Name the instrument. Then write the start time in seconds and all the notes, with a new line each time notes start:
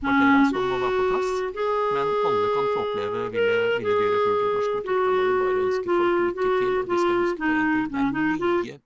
clarinet
0.02 C#4
0.51 F#4
1.53 G#4
3.32 A#4
3.81 G#4
4.84 F#4
5.83 F4
6.33 F#4
6.86 F4
7.36 D#4
7.89 C#4
8.11 D#4
8.38 F4